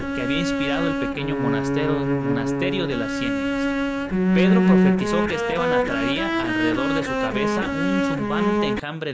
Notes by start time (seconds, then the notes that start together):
0.00 C#4
1.16 C#3
2.90 C#4
4.10 F#3
4.99 G#3
5.30 A#3
5.56 B3
5.88 C#4
6.16 E4
6.46 D#4
6.75 C#4
7.05 C4
7.31 G#3
7.65 C#4
8.18 G#3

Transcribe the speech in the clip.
que había inspirado el pequeño monasterio, de las Ciénegas. Pedro profetizó que Esteban atraería alrededor de su cabeza un zumbante enjambre